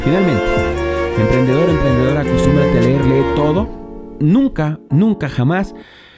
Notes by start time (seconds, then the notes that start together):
0.00 A3 F4 C5 F5
0.73 A#3 A#4 C#5
1.13 C5
1.43 D#3 F#4 C#5
1.82 D#4
2.20 F3 C4 A4 C5
2.55 C#4
2.76 D#4
2.93 A#2 C#4 F4 A#4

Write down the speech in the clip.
Finalmente, emprendedor, emprendedora, acostúmbrate a leer, lee todo, nunca, nunca, jamás